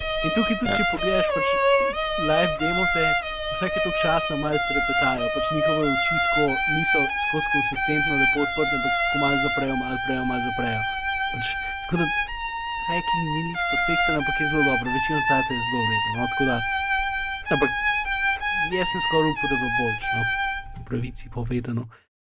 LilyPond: \new Staff \with { instrumentName = "violin" } { \time 4/4 \tempo 4 = 93 dis''4 f''8 dis''8 cis''4 dis''4 | f''4 dis''2 f''4 | dis''4 f''4 g''4 gis''4 | g''4 f''2 g''4~ |
g''2~ g''8 gis''8 ais''4~ | ais''4 f''4 g''4 a''4 | ais''4 g''2 gis''4 | g''8 gis''8 ais''4 gis''4 g''4 | }